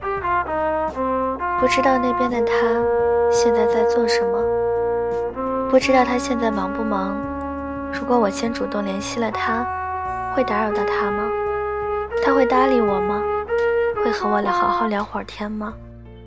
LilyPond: \new Staff \with { instrumentName = "trombone" } { \time 4/4 \tempo 4 = 129 g'8 f'8 dis'4 c'4 f'4~ | f'4 ais2.~ | ais2.~ ais8 c'8~ | c'8 cis'2.~ cis'8~ |
cis'1 | fis'2. gis'4~ | gis'2 ais'4 gis'4~ | gis'4 ais'4 gis'8 fis'8 f'4 | }